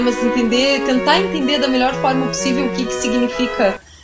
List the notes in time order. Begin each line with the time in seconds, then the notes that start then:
0.00 B3 D#4 F#4 B4
0.46 A#3 C#4 C#5
0.69 G#4
0.93 F#3 F#4 A#4
1.39 B3 B4 D#5
1.88 E3 G#4 C#5
2.36 F#3 F#4 A#4
2.81 B3 B4 D#5
3.29 A#3 G#4 E5
3.56 G#3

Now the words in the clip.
Mas entender, tentar entender da melhor forma possível o que que significa